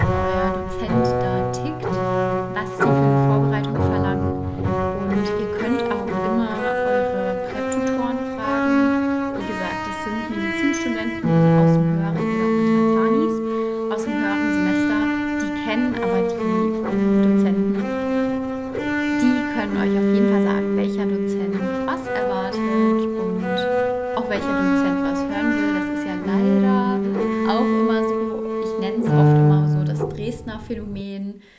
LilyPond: \new Staff \with { instrumentName = "double bass" } { \time 4/4 \tempo 4 = 64 fis4 b,4 fis4 cis4 | fis,4 fis8 gis8 ais8 fis8 b4 | c'4 cis'4 dis'4 e'4 | e4 a2 d'4~ |
d'4 ais8 a8 g4 c'4 | d'4 g2 c'8 b8 | a4 b4 cis'4 d'4 | g4 a2 d4 | }